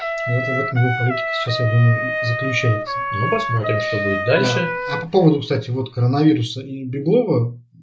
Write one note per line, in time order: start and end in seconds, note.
0.00 0.72 E5
0.75 1.09 F#5
1.09 1.46 E5
1.46 2.86 D#5
2.86 3.58 C#5
3.62 4.34 D#5
4.34 5.06 B4